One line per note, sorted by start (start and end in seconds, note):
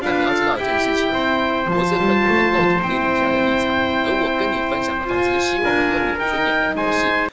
0.00 0.55 D4
0.00 0.54 F4
0.00 0.28 B4
0.00 0.57 F5
0.28 0.56 A4
0.54 1.66 E4
0.54 1.11 E4
0.54 1.13 G4
0.54 1.70 G5
1.12 1.66 C4
1.12 5.61 C5
1.66 1.94 F3
1.66 2.81 F4
1.66 2.82 A5
1.98 2.26 G3
2.28 2.56 A3
2.57 2.81 F3
2.81 5.05 C4
2.81 5.04 E4
2.81 5.06 G5
5.04 6.16 F4
5.04 5.61 F4
5.04 6.19 G#5
5.63 6.19 D4
5.63 6.76 A#4
6.19 6.75 D#4
6.19 7.29 D#4
6.19 6.75 G5
6.75 7.29 G#3
6.75 7.29 C5
6.75 7.29 G#5